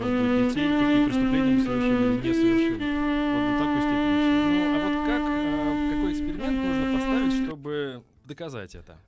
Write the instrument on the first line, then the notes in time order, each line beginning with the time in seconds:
viola
0.00 B3
0.55 D4
1.10 C4
1.65 B3
2.23 E4
2.79 D4
6.38 C4